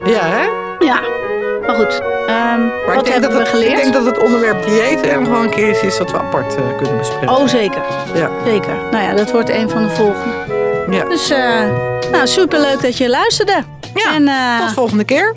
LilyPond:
<<
  \new Staff \with { instrumentName = "trumpet" } { \time 4/4 \tempo 4 = 149 cis''2 dis''2 | f''4 fis''4 dis''4. e''8 | fis''4 gis''4 e''4 dis''4~ | dis''8 fis''8 e''2 a''4~ |
a''2 gis''2 | fis''1 | gis''4 fis''4 e''4 cis''4 | dis''2. cis''4 | }
  \new Staff \with { instrumentName = "horn" } { \time 4/4 ais'2 b'4. dis''8 | cis''2 b'2 | cis''4 gis'2 a'4 | gis'2 cis''2~ |
cis''2 d''4 cis''4 | ais'2. b'4~ | b'4 ais'4 gis'4 fis'4~ | fis'1 | }
  \new Staff \with { instrumentName = "trombone" } { \time 4/4 fis'2. gis'8 b'8 | ais'8 gis'8 fis'2 gis'4 | fis'4 dis'4 e'4 fis'8 e'8 | dis'4 cis'8 e'8 a'4 cis'4~ |
cis'4 fis'2 f'4 | cis'2. dis'4 | e'8 dis'8 cis'4 b4 cis'4 | b2. cis'4 | }
  \new Staff \with { instrumentName = "tuba" } { \time 4/4 fis2 b8 ais8 gis4 | cis'8 b8 ais4 b4 ais8 gis8 | ais4 c'4 cis'2 | c'4 cis'4 a4 fis4 |
gis4 a4 b4 cis'4 | fis2. b4 | e4 fis4 gis4 ais4 | b4 b,4 b4 ais4 | }
>>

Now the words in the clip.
Ja, hè? Ja, maar goed. Ehm, Maar ik wat denk, hebben dat we het, geleerd? ik denk dat het onderwerp dieet en gewoon een keer iets is dat we apart eh, kunnen bespreken. Oh, zeker. Ja. Zeker. Nou ja, dat wordt een van de volgende. ja. Dus uh, nou, superleuk dat je luisterde. Ja, en uh, tot volgende keer.